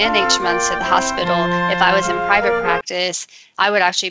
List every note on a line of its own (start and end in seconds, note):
0.00 0.19 D4
0.00 0.80 F4
0.00 0.41 A4
0.00 0.40 F5
0.19 0.38 C4
0.38 0.78 A#3
0.38 0.81 D5
0.38 1.22 G5
0.80 1.22 C4
0.80 1.20 E4
0.80 2.42 C5
1.21 2.02 F3
1.21 2.40 F4
1.21 2.00 A5
2.00 2.43 G#3
2.00 2.80 F5
2.40 2.81 A#3
2.40 2.60 A#4
2.40 2.62 D5
2.62 2.81 G#4
2.62 2.81 C5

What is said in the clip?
in each month to the hospital, if I was in private practice, I would actually